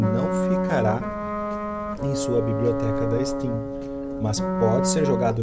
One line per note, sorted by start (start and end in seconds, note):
0.00 0.97 F#3
0.99 1.96 G#3
1.97 4.35 C#3
4.35 5.32 F#3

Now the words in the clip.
não ficará em sua biblioteca da Steam, mas pode ser jogado